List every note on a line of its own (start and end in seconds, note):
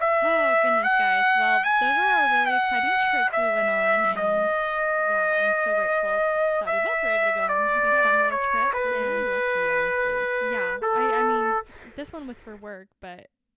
0.00 0.83 E5
0.83 1.64 F#5
1.64 2.46 G#5
2.46 3.29 F#5
3.32 4.15 E5
4.16 6.66 D#5
6.66 7.48 E5
7.48 8.31 D5
8.31 8.72 C#5
8.73 10.81 B4
10.81 11.65 A4